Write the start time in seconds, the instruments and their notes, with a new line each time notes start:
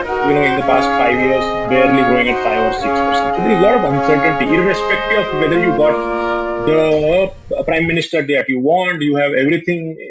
0.00 double bass D#4, saxophone F#4, oboe A#4, flute F#5
0.33 oboe C5
0.58 double bass C#4, saxophone G#4, oboe C#5, flute F5
1.12 double bass C4, oboe D#5, flute D#5
1.68 double bass C#4, oboe C#5, flute F5
2.23 double bass D#4, saxophone F#4, oboe C5, flute F#5
2.80 double bass C#4, saxophone G#4, oboe C#5, flute F5
3.33 double bass C4, oboe D#5, flute F#5
3.90 double bass C#4, oboe C#5, flute F5
4.44 double bass G#3, oboe C5, flute D#5
5.25 saxophone F#4
5.52 double bass A3, saxophone F4, flute F5
5.80 double bass A#3, oboe A#4, flute D5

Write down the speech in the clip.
you know, in the past five years, barely growing at five or six percent. So there is a lot of uncertainty, irrespective of whether you got the prime minister that you want, you have everything